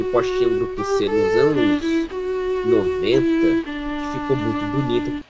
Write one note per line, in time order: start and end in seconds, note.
0.00 0.77 F#4
0.77 1.03 G4
1.07 1.54 A4
1.54 1.80 D4
1.81 2.07 E4
2.11 3.11 F#4
3.11 3.63 E4
3.65 5.22 D4